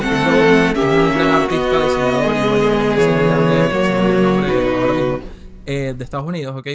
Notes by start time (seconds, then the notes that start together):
0.00 A3 C4 A4 F#5
0.73 A#3 C#4 G4 E5
1.15 F#4
1.49 B3 D#5
2.21 G#3 G#4
2.96 E3 C#5
3.71 F#3 A#3 F#4
4.46 B2 D#4 B4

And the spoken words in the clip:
Chris Doe es un, es un gran artista, diseñador y dueño de una agencia muy grande, se me olvidó el nombre ahora mismo, eh, de Estados Unidos, ¿ok?